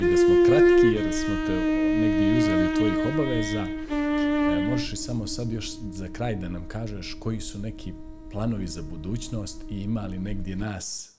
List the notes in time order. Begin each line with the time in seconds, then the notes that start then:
0.00 F4
0.95 D#4
3.89 D4
4.85 D#4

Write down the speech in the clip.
i da smo kratki, jer smo te negdje uzeli od tvojih obaveza. E, možeš li samo sad još za kraj da nam kažeš koji su neki planovi za budućnost i ima li negdje nas,